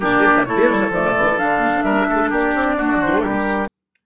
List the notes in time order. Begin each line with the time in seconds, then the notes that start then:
0.00 A#3 D4 G4 D5
0.45 A3 E4 A4 C#5
0.69 G3
0.89 F3 A3 D5
1.16 E3
1.37 D3 D4 F5
1.82 G3 A#4 E5
2.09 A3 A4
2.30 A#3 G4 D5
2.54 C4
2.75 D4 F#4
3.01 C5
3.21 G3 G4 A#4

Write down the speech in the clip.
os verdadeiros adoradores e tem os adoradores que são amadores.